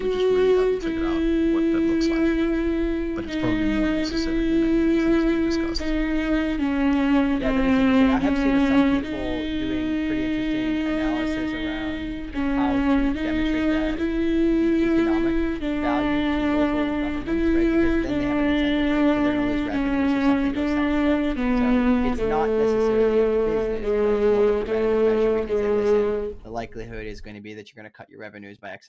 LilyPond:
\new Staff \with { instrumentName = "viola" } { \time 4/4 \tempo 4 = 73 fis'4 e'2. | dis'4 e'2 dis'4 | cis'4 c'4 cis'4 dis'4~ | dis'2. cis'4 |
dis'4 e'2 d'4~ | d'4 e'4 d'2 | cis'4 d'4 b4 a4~ | a4 gis4 a4 gis4 | }